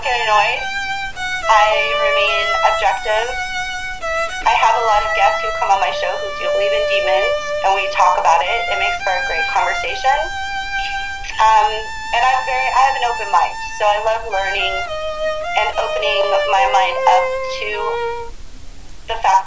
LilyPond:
\new Staff \with { instrumentName = "violin" } { \time 4/4 \tempo 4 = 105 a''4 g''4 fis''8 e''8 d''4 | e''4 fis''2 e''8 fis''16 g''16 | e''2 d''2~ | d''2~ d''8. f''4 g''16~ |
g''8. f''8 g''2~ g''8 a''16~ | a''1~ | a''4 g''8 f''8 dis''4 f''8 dis''8 | d''4 c''2 ais'4 | }